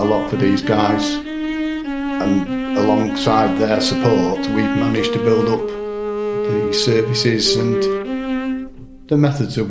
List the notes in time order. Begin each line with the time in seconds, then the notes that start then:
0.00 D4
0.32 C4
0.62 D4
1.24 D#4
1.84 C#4
2.46 C4
3.06 C#4
3.70 C4
4.35 C#4
4.96 A#3
5.57 G#3
7.45 G3
8.05 C4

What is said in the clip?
a lot for these guys, and alongside their support, we've managed to build up the services and the methods of